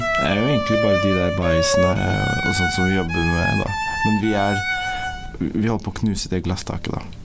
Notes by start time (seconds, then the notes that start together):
0.00 E5
0.27 D5
1.42 C#5
1.95 F#5
3.08 G#5
3.66 A5
4.22 F#5